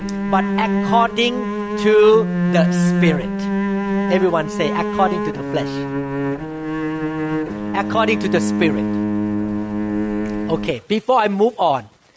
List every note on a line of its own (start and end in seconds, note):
0.00 1.06 G3
1.06 2.11 G#3
2.11 3.19 F3
3.21 4.27 G3
4.27 5.33 G#3
5.33 6.38 C#3
6.38 7.46 D#3
7.48 10.69 G#2